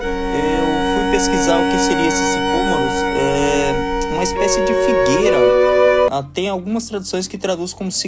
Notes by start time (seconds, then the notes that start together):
0.00 F#3 C#4 A#4 F#5
4.36 F#4 C#5
5.22 B3 B4 D5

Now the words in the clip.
Eu fui pesquisar o que seria esse sicômoros, é uma espécie de figueira. Ah, tem algumas traduções que traduz como